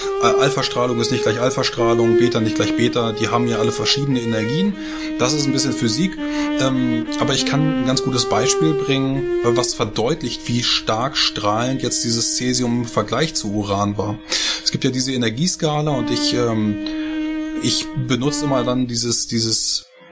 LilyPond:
\new Staff \with { instrumentName = "viola" } { \time 4/4 \tempo 4 = 102 g'4 gis'2 f'4 | dis'4 gis'2 ais'4 | dis'2~ dis'8 d'4 dis'8 | d'8 c'4 g'2 f'8~ |
f'8 dis'2.~ dis'8~ | dis'1~ | dis'2. d'4 | dis'2. d'4 | }